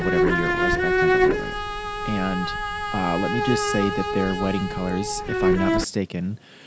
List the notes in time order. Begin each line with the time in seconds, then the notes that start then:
0.00 F#4
0.30 F4
0.77 F#4
1.30 G#4
5.28 F#4
5.55 E4